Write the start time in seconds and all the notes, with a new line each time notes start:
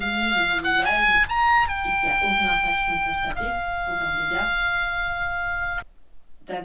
0.00 F5
0.64 F#5
0.84 G#5
1.28 A#5
1.68 G5
3.35 F5